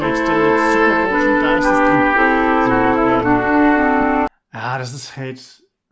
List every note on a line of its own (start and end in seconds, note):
0.00 1.08 A3
0.00 1.08 E4
0.00 1.61 A4
0.00 1.07 C5
1.09 2.16 B3
1.09 2.14 D4
1.09 2.16 B4
1.62 2.69 G4
2.14 3.23 C4
2.14 3.21 E4
2.14 4.27 A4
2.69 2.95 F#4
2.95 3.22 E4
3.23 4.27 D4
3.23 3.75 D4
3.23 4.27 F#4
3.75 4.27 C4